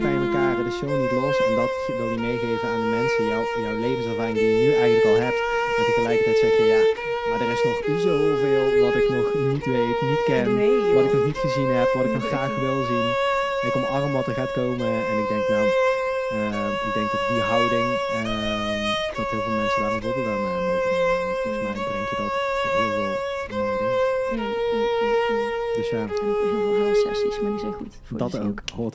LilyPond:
\new Staff \with { instrumentName = "violin" } { \time 4/4 \tempo 4 = 69 f'4 c''4. ais'4.~ | ais'4 a'4 ais'4 a'4 | ais'4 gis'2 ais'4 | gis'4 c''4 cis''2~ |
cis''4 c''2 cis''4~ | cis''4 dis''4 cis''4 c''4~ | c''4 cis''2 c''4 | ais'2 gis'2 | }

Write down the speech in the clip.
bij Mm. elkaar. Het is zo niet los. En dat wil je meegeven aan de mensen. Jouw, jouw levenservaring die je nu eigenlijk al hebt. En tegelijkertijd zeg je, ja, maar er is nog zoveel wat ik nog niet weet, niet ken. Nee, wat ik nog niet gezien heb, wat ik nog Nog graag wil zien. Ik omarm wat er gaat komen. En ik denk, nou, eh, ik denk dat die houding, ehm, dat heel veel mensen daar een voorbeeld aan eh, mogen nemen. Want volgens Mm. mij brengt je dat heel veel mooie dingen. Mm, mm, mm. Dus ja, En ook heel veel huilsessies, maar die zijn goed voor dat ook hoort